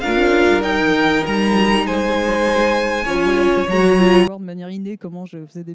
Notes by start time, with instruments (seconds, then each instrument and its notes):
0.00 cello D4, viola F4, violin A#4 F5
0.61 cello D#4, viola D#4, violin G5
1.26 cello G3, violin A#5
1.86 cello G#3, violin C5 G#5
3.04 cello C#4, viola F4, violin C#5
3.67 cello F#3, viola F#4, violin A#5
3.99 viola F4